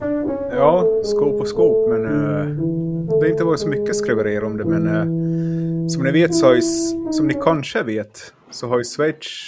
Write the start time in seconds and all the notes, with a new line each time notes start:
0.00 D4
0.27 C#4
0.51 B3
0.77 A3
1.02 G#3
1.55 A3
2.06 D3
2.57 E3
3.08 A3
3.58 G#3
4.64 E3
6.29 E4
7.05 D#4
7.31 C#4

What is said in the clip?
Ja, skåp och skåp, men eh, det har inte varit så mycket skriverier om det, men eh, som ni vet så har ju, som ni kanske vet, så har ju Schweiz